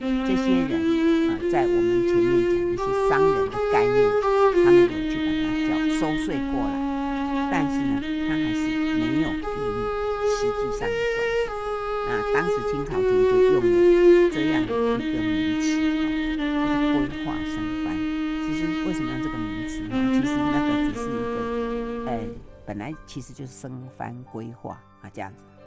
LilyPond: \new Staff \with { instrumentName = "viola" } { \time 4/4 \tempo 4 = 86 c'4 e'4 f'2 | g'4 gis'4 g'8 f'8 dis'4~ | dis'4 cis'2~ cis'8 dis'8~ | dis'4. gis'2 ais'8~ |
ais'8 gis'2 fis'4 f'8~ | f'8 dis'8 ais8 dis'2 d'8~ | d'8 dis'2.~ dis'8~ | dis'8 c'8 d'4 ais2 | }